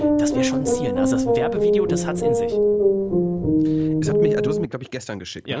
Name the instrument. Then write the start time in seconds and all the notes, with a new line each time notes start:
tuba
0.00 D4
0.33 C4
0.66 B3
0.95 C4
1.26 A#3
1.54 G#3
1.88 F3
2.21 A#3
2.51 G#3
2.79 G3
3.11 F3
3.43 D#3
4.05 G#3